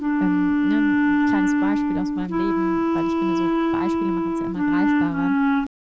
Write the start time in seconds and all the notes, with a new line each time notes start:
0.00 D4
2.28 E4
4.54 D4
5.09 C#4